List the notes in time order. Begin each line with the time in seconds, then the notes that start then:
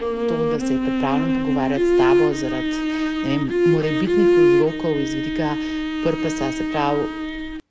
0.00 A#3
0.59 C4
1.76 F4
2.30 D#4
3.50 F4
3.82 D#4
4.06 F4
4.65 D#4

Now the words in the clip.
to, da se je pripravljen pogovarjati s tabo zaradi morebitnih vzrokov iz vidika prpasa, se pravi.